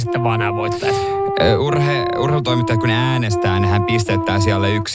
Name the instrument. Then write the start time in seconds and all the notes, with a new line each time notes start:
saxophone
0.00 F4
0.79 G4
1.62 F4
2.41 E4
3.25 F4
4.02 E4